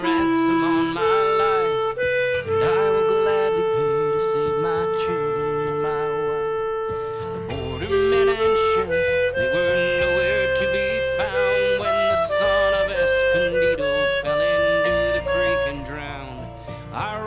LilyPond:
\new Staff \with { instrumentName = "clarinet" } { \time 4/4 \tempo 4 = 122 e'2 a'2 | b'4 a'2.~ | a'1~ | a'1 |
g'4 a'4 b'4 c''4~ | c''2. b'4 | e''4 d''4~ d''16 c''4~ c''16 b'8 | cis''4 d''2 cis''4 | }